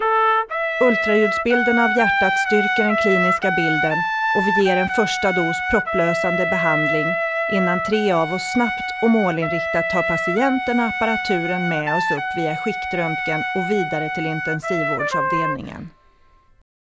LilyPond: \new Staff \with { instrumentName = "trumpet" } { \time 4/4 \tempo 4 = 123 a'4 e''2 fis''4 | g''4 fis''4 e''4 fis''4 | a''4. g''8 fis''2 | e''1~ |
e''16 fis''2. e''8.~ | e''4~ e''16 fis''2~ fis''8.~ | fis''16 a''8. fis''2.~ | fis''2 e''8. d''16 c''4 | }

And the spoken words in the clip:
Ultraljudsbilden av hjärtat styrker den kliniska bilden och vi ger en första dos propplösande behandling innan tre av oss snabbt och målinriktat tar patienten och apparaturen med oss upp via skiktröntgen och vidare till intensivvårdsavdelningen.